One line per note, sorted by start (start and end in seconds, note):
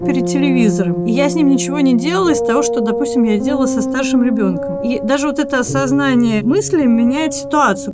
0.00 2.24 F3
2.25 3.38 A#3
3.39 4.50 C4
4.50 5.63 C#4
5.68 6.79 C#3
6.79 7.91 C#4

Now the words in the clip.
перед телевизором. И я с ним ничего не делала из того, что, допустим, я делала со старшим ребенком. И даже вот это осознание мысли меняет ситуацию,